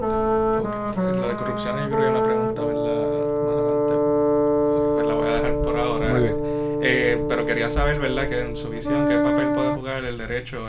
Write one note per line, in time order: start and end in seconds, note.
0.00 0.62 A3
0.62 0.94 G#3
0.95 1.26 F#3
1.26 1.89 G#3
1.89 2.53 A3
2.55 8.83 D3
8.83 9.78 D4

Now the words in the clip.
Okay. Lo de corrupción yo creo que es una pregunta, ¿verdad? Más adelante. pues la voy a dejar por ahora. Muy bien. Eh, pero quería saber, ¿verdad?, que en su visión, ¿qué papel puede jugar el derecho